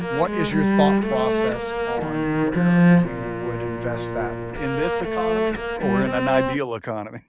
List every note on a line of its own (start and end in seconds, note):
0.00 0.25 A#3
0.26 0.51 G#3
0.52 1.02 G3
1.02 1.52 A3
1.52 2.02 A#3
2.02 2.52 D#3
2.55 3.03 F3
3.03 4.55 A#2
4.55 5.04 A#3
5.04 5.54 A3
5.55 5.80 A#3
5.82 6.06 G3
6.06 6.56 C4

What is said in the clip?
What is your thought process on where you would invest that? In this economy or in an ideal economy?